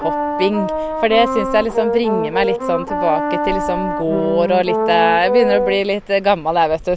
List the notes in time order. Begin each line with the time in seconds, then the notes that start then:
0.00 D4
0.51 D#4
1.08 C4
1.72 A#3
2.01 A3
2.30 A#3
2.57 C4
2.89 D4
4.06 G3
4.63 A3
5.20 B3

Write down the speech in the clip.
høyhopping. For det syns jeg liksom bringer meg litt sånn tilbake til liksom gård og litt uh, Jeg begynner å bli litt gammel, jeg, vet du.